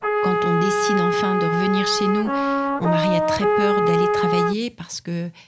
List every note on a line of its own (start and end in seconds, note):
0.03 2.25 G#4
2.25 2.82 C#4
2.84 3.40 D#4
3.40 4.53 G#4